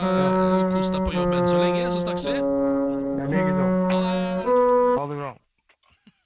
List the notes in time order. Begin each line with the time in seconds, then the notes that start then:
0.01 F#3
1.12 F3
2.22 C#3
3.32 F#3
4.43 B3